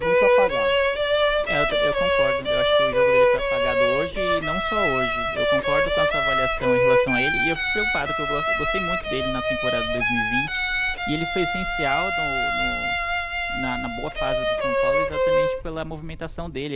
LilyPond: \new Staff \with { instrumentName = "violin" } { \time 4/4 \tempo 4 = 123 b'4 cis''4 d''4 e''8 d''8 | cis''4 d''4 b'4 cis''4~ | cis''8 d''8 e''2 d''8 cis''8 | d''8 e''4 b'4 g''4 fis''8~ |
fis''8 e''2 dis''4.~ | dis''8 gis''4 fis''4 f''4.~ | f''1~ | f''4 dis''4 cis''4 c''4 | }